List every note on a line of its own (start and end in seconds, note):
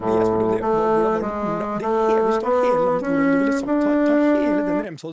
0.00 0.60 A2
0.61 1.20 A3
1.20 1.81 G#3
1.81 2.42 A3
2.42 3.00 B3
3.00 3.61 C#4
3.66 4.85 D4